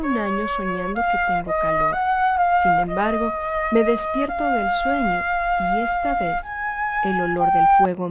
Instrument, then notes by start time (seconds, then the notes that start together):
flute
0.02 C#5
0.95 F5
1.46 D#5
1.92 F#5
2.37 F5
2.87 D#5
4.27 F5
6.42 G#5
7.39 G5